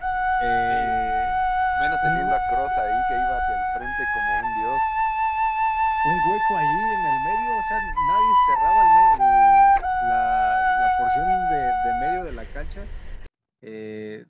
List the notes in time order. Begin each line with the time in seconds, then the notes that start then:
0.00 F#5
3.80 G#5
4.42 A5
7.95 B5
8.55 A5
9.18 G5
9.81 F#5